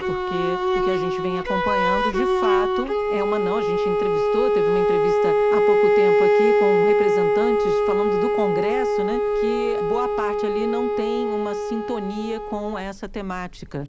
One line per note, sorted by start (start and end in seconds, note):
0.00 1.45 F#4
1.45 2.13 B4
2.13 2.85 F#4
2.87 12.81 G#4